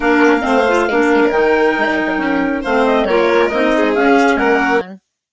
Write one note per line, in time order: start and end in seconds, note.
0.00 0.43 A#3
0.00 0.41 D4
0.00 0.43 A#4
0.00 1.30 F5
0.41 0.88 A3
0.41 0.62 C4
0.41 0.88 C5
0.68 0.90 F4
0.88 1.30 A#3
0.88 1.31 D4
0.88 2.61 A#4
1.30 1.74 D#3
1.30 2.63 D#4
1.30 2.61 G5
1.75 2.18 D#4
2.18 2.62 C#4
2.61 3.06 A3
2.61 3.08 C4
2.61 3.04 C5
2.61 2.85 F5
2.85 3.05 D#5
3.05 3.50 A#3
3.05 3.52 F4
3.05 3.75 A#4
3.05 3.49 C#5
3.49 3.96 C4
3.49 3.96 D#4
3.49 3.92 D#5
3.75 4.38 G#4
3.94 4.39 C#4
3.94 4.81 C#4
3.94 4.37 F5
4.37 4.81 A#3
4.37 4.81 A#4
4.37 4.81 F#5